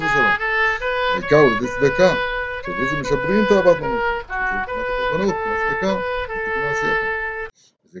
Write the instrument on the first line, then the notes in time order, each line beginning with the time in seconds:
oboe
0.00 G#4
0.39 A4
0.80 B4
1.21 C#5
1.62 B4
2.63 C#5
3.03 B4
3.81 A#4
4.29 F#4
4.67 B4
5.27 A4
5.87 B4
6.28 A4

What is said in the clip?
ושלום. והעיקר הוא לידי צדקה, שעל ידי זה משברים תאוות ממון כאן, שזה מבחינת הקורבנות, מבחינת צדקה, והתיקון העשייה כאן. זה